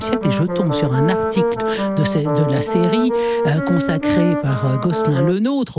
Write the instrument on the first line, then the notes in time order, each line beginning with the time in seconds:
bassoon
0.00 A3
0.21 G3
0.47 F3
0.67 D3
0.91 A3
1.34 A#3
1.55 A3
1.76 G3
2.24 D3
2.65 A3
3.08 A#3
3.55 C#4
4.00 D4
4.46 G#3
4.89 A3
5.12 F3